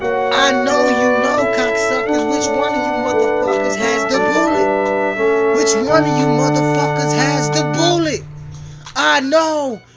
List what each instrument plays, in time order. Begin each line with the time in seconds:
0.00 tuba A#3, trombone F#4, horn C#5, trumpet F#5
0.68 tuba B3, horn B4, trumpet D5
1.35 tuba C#4, trombone E4, horn A4, trumpet E5
2.05 tuba D4, trombone D4, trumpet F#5
2.42 tuba C#4
2.75 tuba B3, horn B4
3.11 tuba A3
3.45 tuba G3, trumpet E5
3.76 tuba A3, trombone C#4, horn A4
4.12 tuba F#3, trombone D4, trumpet D5
4.46 horn B4, trumpet E5
4.52 tuba G3
5.15 tuba A3, trombone C#4, horn A4
5.88 tuba D3, trombone D4, trumpet F#5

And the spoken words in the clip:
I know you know, cocksuckers. Which one of you motherfuckers has the bullet? Which one of you motherfuckers has the bullet? I know